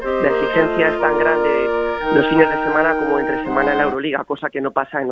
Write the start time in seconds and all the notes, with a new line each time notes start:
0.00 C4 G4 C5 D#5
0.27 A#3
0.51 A3 F4
0.98 A#3 A#4 D5
1.99 D#3 D#4 G5
3.44 G#3 C5 F#5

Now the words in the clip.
la exigencia es tan grande los fines de semana como entre semana en la Euroliga, cosa que no pasa en